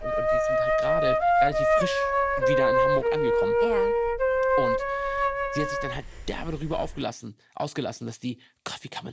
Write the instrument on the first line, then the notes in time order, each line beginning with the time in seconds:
flute
0.00 D#5
1.19 F5
1.51 D#5
1.79 C#5
2.40 C5
3.01 A#4
4.18 C5
4.78 C#5